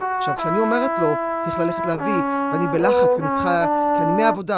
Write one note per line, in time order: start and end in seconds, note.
0.00 0.37 F#4
0.37 1.97 E4
1.99 2.79 C#4
2.80 3.19 B3
3.19 3.59 C#4
3.59 4.37 D4